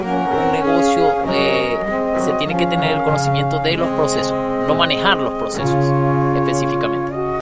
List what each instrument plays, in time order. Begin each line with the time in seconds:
0.00 double bass A#3, saxophone C#4, violin A#4, flute F#5
0.34 double bass C4
0.59 double bass C#4, violin G#4, flute F5
1.25 double bass F#3, violin A#4, flute D#5
1.85 double bass G#3, saxophone C4, violin G#4
2.18 double bass F#3
2.46 double bass F3, saxophone C#4, flute F5
2.80 double bass D#3
3.09 double bass C#3
3.70 double bass G#3, saxophone C4, flute D#5
5.56 double bass C#3, saxophone F4, flute C#5
7.11 saxophone F#4, flute D#5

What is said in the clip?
un, un negocio eh, se tiene que tener el conocimiento de los procesos, no Mm. manejar los procesos específicamente.